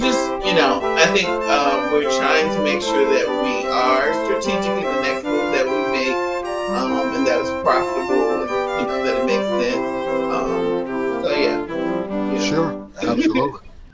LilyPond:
<<
  \new Staff \with { instrumentName = "violin" } { \time 4/4 \tempo 4 = 149 c''4 d''4 e''4 f''8 a''8 | g''4 e''4 d''4 c''4 | d''4 e''4 c''4 d''4 | e''4 f''4 g''4 a''4 |
ais''4 g''2 a''4~ | a''4 g''8 f''8 e''4 d''4 | c''2 a'4 g'4 | f'4 e'4 d'2 | }
  \new Staff \with { instrumentName = "saxophone" } { \time 4/4 g'2 b'4 c''4 | d''4 c''4 b'4 a'4 | g'2 a'8 c''4 b'8 | c''4 b'4 c''2 |
d''4 c''2. | d''2~ d''8 c''4 b'8 | g'2~ g'8 f'8 e'4 | d'4 c'4 b2 | }
  \new Staff \with { instrumentName = "saxophone" } { \time 4/4 e'4 d'4 g'4 f'8 e'8 | d'4 g'4. f'8 e'4 | d'4 c'8 d'8 e'4 g'4~ | g'4 f'4 g'4 f'4~ |
f'4 e'2 f'4~ | f'4 g'2~ g'8 f'8 | e'4 c'2~ c'8 ais8 | a4 g2. | }
  \new Staff \with { instrumentName = "bassoon" } { \time 4/4 c'4 b4 a8 g8 a4 | b4 c'4 g4 a4 | b4 c'8 b8 a4 g4 | c'4 d'4 e'4 f'4 |
g'8 g8 c'2 f'8 e'8 | d'8 c'8 b4 c'4 g4 | c4 e4 f4 c4 | d4 e8 f8 g2 | }
>>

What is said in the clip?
just, you know, I think uh, we're trying to make sure that we are strategic in the next move that we make, um, and that it's profitable and you know that it makes sense. Um, so yeah, yeah. Sure. Absolutely.